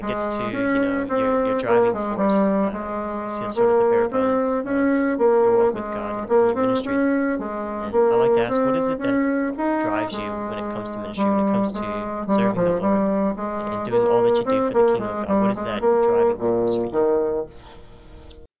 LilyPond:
\new Staff \with { instrumentName = "bassoon" } { \time 4/4 \tempo 4 = 110 gis4 cis'4 c'4 ais8 gis8 | g4 gis4. ais4 c'8~ | c'8 cis'4 ais4 gis4 ais8 | c'8 cis'4 gis4 ais4 c'8~ |
c'8 cis'4 dis'4 gis4.~ | gis8 g4 gis4 g8 f8 g8~ | g8 gis4 ais4 c'8 ais8 gis8 | g8 gis8 ais4 ais,4 dis4 | }